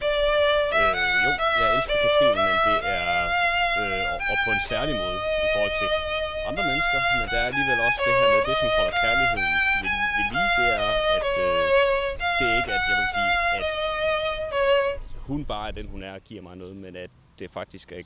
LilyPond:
\new Staff \with { instrumentName = "violin" } { \time 4/4 \tempo 4 = 128 d''4. e''8 fis''4 e''4 | d''4 e''4 f''2~ | f''4 g''4 dis''2~ | dis''2 f''4. fis''8 |
gis''4 cis''4 dis''4 f''4 | g''4 gis''4 f''4 dis''4 | cis''2 f''4 fis''4 | f''4 dis''2 cis''4 | }